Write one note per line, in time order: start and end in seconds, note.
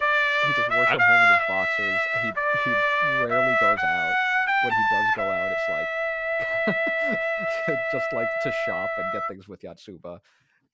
0.00 0.70 D5
0.70 0.93 E5
0.98 1.40 F5
1.40 2.34 E5
2.35 3.29 D5
3.29 3.76 E5
3.76 4.47 F#5
4.47 4.70 G5
4.70 5.17 A5
5.17 9.35 E5